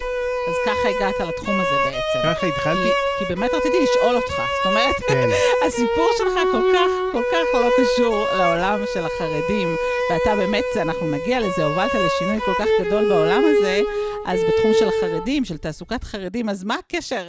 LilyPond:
\new Staff \with { instrumentName = "violin" } { \time 4/4 \tempo 4 = 126 b'2. cis''4 | dis''4 cis''2 b'4~ | b'4 cis''4. b'4. | ais'4 fis'2 b'4~ |
b'4 cis''4 b'2~ | b'1 | cis''2 b'8 a'8 gis'4~ | gis'2 a'2 | }